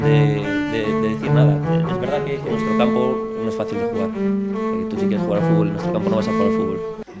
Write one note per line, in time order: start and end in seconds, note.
0.00 0.42 D3
0.43 0.83 D4
0.83 1.25 A3
1.25 1.64 D3
1.64 1.84 E3
1.87 2.03 F#3
2.03 2.45 G#3
2.50 3.73 A3
3.73 3.93 A#3
3.93 4.13 A3
4.13 4.54 G3
4.54 4.95 A3
4.97 5.15 G3
5.15 5.36 F3
5.38 5.79 E3
5.81 5.99 F3
5.99 6.20 G3
6.20 7.03 A3